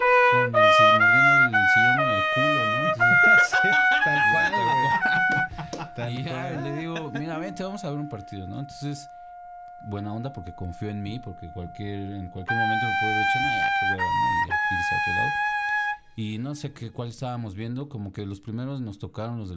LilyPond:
\new Staff \with { instrumentName = "trumpet" } { \time 4/4 \tempo 4 = 120 b'4 dis''4 f''4 fis''4 | dis''2 f''4 fis''4 | gis''4 ais''4 fis''4 f''4~ | f''1~ |
f''1~ | f''1~ | f''4 g''2. | ais''4 gis''2. | }